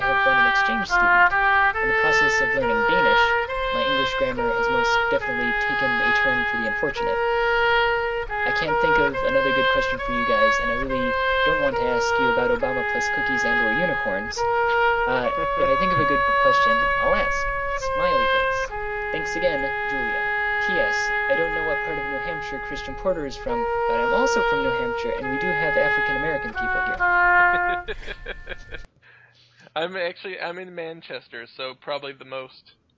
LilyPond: \new Staff \with { instrumentName = "oboe" } { \time 4/4 \tempo 4 = 69 g'4 f'8 g'8 a'4 ais'4 | c''4 ais'4 gis'2 | ais'4. gis'8 ais'8 c''4 cis''8~ | cis''8 c''4 ais'4 gis'4.~ |
gis'8 ais'4 cis''2~ cis''8~ | cis''8 c''4 gis'2~ gis'8~ | gis'2. ais'4~ | ais'4 gis'4. fis'8 f'4 | }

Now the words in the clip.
have been an exchange student. In the process of learning Danish, my English grammar has most definitely taken a turn for the unfortunate. I can't think of another good question for you guys, and I really don't want to ask you about Obama plus cookies and or unicorns. Uh, if I think of a good question, I'll ask. Smiley face. Thanks again, Julia. P.S. I don't know what part of New Hampshire Christian Porter is from, but I'm also from New Hampshire, and we do have African American people here. I'm actually I'm in Manchester, so probably the most